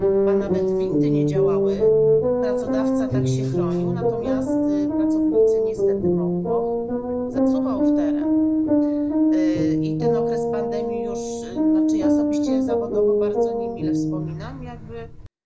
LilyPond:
\new Staff \with { instrumentName = "tuba" } { \time 4/4 \tempo 4 = 135 g4 fis4 d4 g4 | a4 b4 c'4 c4 | f4 ais8 c'8 d'4 dis'4 | a4 g8 f4 ais4 b8~ |
b8 c'4 d'4 dis'4 d'8~ | d'8 dis'4 dis4 ais4.~ | ais2 dis'4 d'4 | c'8 ais8 gis4 ais4 dis4 | }